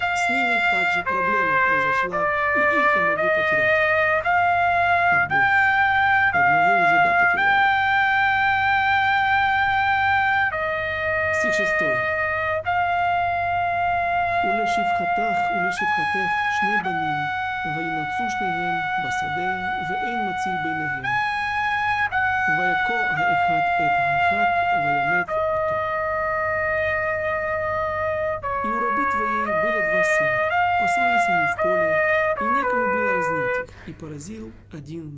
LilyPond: \new Staff \with { instrumentName = "trumpet" } { \time 4/4 \tempo 4 = 57 f''4 c''4 d''4 dis''4 | f''4 g''4 f''4 g''4~ | g''2 dis''2 | f''2. gis''4 |
fis''1 | gis''4 fis''4 f''2 | dis''2. cis''4 | dis''4 f''4 dis''8. cis''16 b'4 | }